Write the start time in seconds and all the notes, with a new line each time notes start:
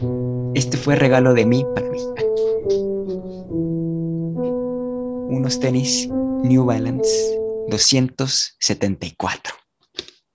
0.00 B2
0.89 B3
2.17 A3
2.64 G3
3.05 F#3
3.50 E3
4.35 B3
6.09 C4
6.96 A3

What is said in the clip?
Este fue regalo de mí para mí. Unos tenis New Balance 274.